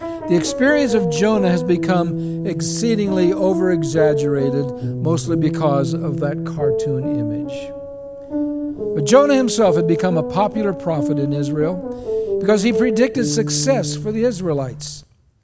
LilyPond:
\new Staff \with { instrumentName = "tuba" } { \time 4/4 \tempo 4 = 137 e'8 dis'8 cis'8 b8 ais4 b4 | e2. dis'4 | e'4 a4 b4 b,4 | e2. a4 |
d'4 cis'2 d'4 | gis2 a4 b4 | cis'4 d'4. cis'8 b8 a8 | g4 a4 d2 | }